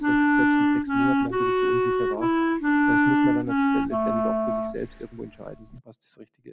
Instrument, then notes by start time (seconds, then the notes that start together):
clarinet
0.00 D4
0.85 C#4
1.29 F#4
2.17 E4
2.60 D4
3.44 C#4
3.88 A3